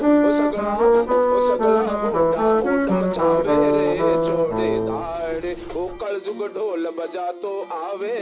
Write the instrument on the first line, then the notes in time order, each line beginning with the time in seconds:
bassoon
0.00 D4
0.56 G#3
0.77 A#3
1.06 B3
1.58 A3
1.85 G#3
2.12 E3
2.36 A3
2.63 C#4
2.88 F#3
3.17 E3
3.44 D3
3.96 E3
4.48 A2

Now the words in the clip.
ओ सगला ओ सगला होडा होड मचावे रे चोड़े धाड़े। ओ कल जुग ढोल बजा तो आवे